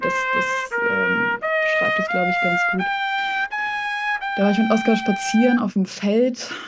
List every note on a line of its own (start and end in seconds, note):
0.01 0.70 C5
0.71 1.40 A#4
1.41 2.07 D#5
2.07 2.77 F5
2.78 3.48 G5
3.50 4.20 G#5
4.21 5.60 G5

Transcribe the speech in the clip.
Das, das ähm, beschreibt es, glaube ich, ganz gut. Da war ich mit Oskar spazieren auf dem Feld,